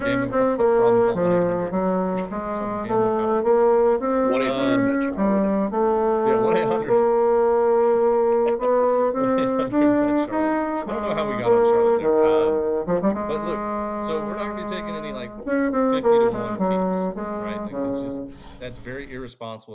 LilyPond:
\new Staff \with { instrumentName = "bassoon" } { \time 4/4 \tempo 4 = 105 cis'8 c'8 ais4 f4 fis4 | gis4 a4 ais4 c'4 | cis'4 g4 a2 | ais2. b4 |
c'4 d'4 dis'4 gis4 | ais4 dis4. f16 g16 gis4~ | gis2. cis'8 c'8 | ais8 gis8 fis4 gis4 cis4 | }